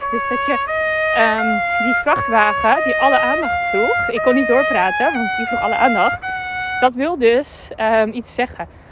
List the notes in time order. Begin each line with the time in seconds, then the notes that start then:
0.00 C#5
0.66 D#5
1.37 F5
2.06 C#5
2.74 D#5
3.42 F5
4.15 D#5
4.82 G#5
5.15 F#5
5.48 F5
6.22 F#5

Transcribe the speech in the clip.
Dus dat je um, die vrachtwagen die alle aandacht vroeg. Ik kon niet doorpraten, want die vroeg alle aandacht. Dat wil dus um, iets zeggen.